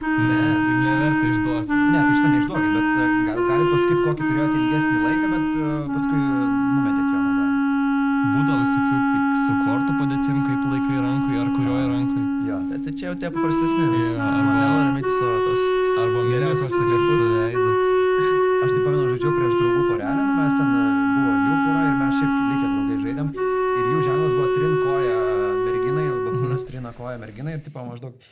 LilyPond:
\new Staff \with { instrumentName = "clarinet" } { \time 4/4 \tempo 4 = 72 dis'2 d'4 dis'4 | f'4 dis'2 cis'4~ | cis'1~ | cis'1 |
e'4 cis'4 fis'2 | f'4 fis'2 f'4 | cis'1 | fis'1 | }